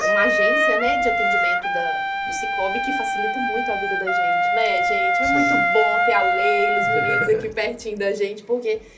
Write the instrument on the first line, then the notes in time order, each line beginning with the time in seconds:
trumpet
0.00 D#5
0.79 F5
1.63 G5
4.05 F5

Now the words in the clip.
De, uma agência né, de atendimento da, do Cicobi que facilita muito a vida da gente, né, gente? É Sim. muito bom ter a Leila, os meninos aqui pertinho da gente, porque